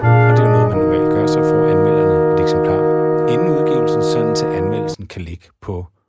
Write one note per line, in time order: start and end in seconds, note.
0.00 0.71 A#2
0.00 0.71 D4
0.00 0.72 G#4
0.00 0.36 F5
0.36 4.94 D#5
0.72 4.94 D#3
0.72 4.94 A#3
0.72 4.94 F#4